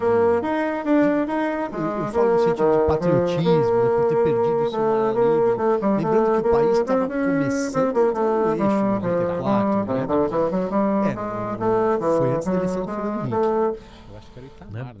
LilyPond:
\new Staff \with { instrumentName = "bassoon" } { \time 4/4 \tempo 4 = 140 ais4 dis'4 d'4 dis'4 | gis4 ais4 dis4 f4 | ais2. a4 | ais4 a8 g8 a4 ais4 |
c'8 cis'4. c'8 ais8 a4 | g4 f4 g4 c8 d8 | e8 fis8 g4 gis4 a4 | e4 fis4 gis4 a4 | }